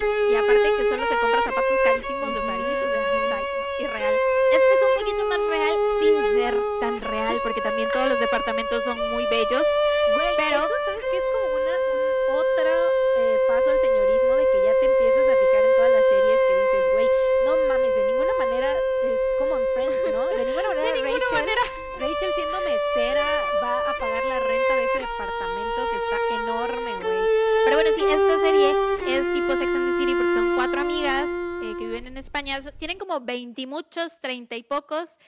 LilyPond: \new Staff \with { instrumentName = "violin" } { \time 4/4 \tempo 4 = 60 gis'4 ais'8 c''8 cis''2 | c''4 gis'2 cis''4~ | cis''4 d''2 c''4~ | c''1~ |
c''1~ | c''2 d''2 | c''4 ais'2 a'4 | g'4 f'2. | }